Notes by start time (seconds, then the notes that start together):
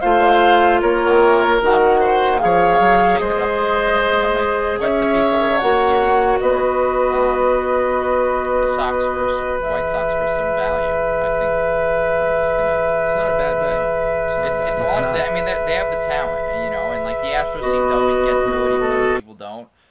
0.00 A3 F4 C5 F5
0.81 A#3 A#4 C#5
1.60 D#3 F#4 F#5
2.00 C5
2.39 F3 G#4 C#5 F5
2.79 F#3
3.18 G#3 C5 D#5
4.79 C#4 C#5 E5
5.58 A#3 F#4 F#5
6.39 B3 B4 D#5
9.58 E3 G#4 E5
17.59 B3 F#4 D#5
18.42 B2
18.80 A4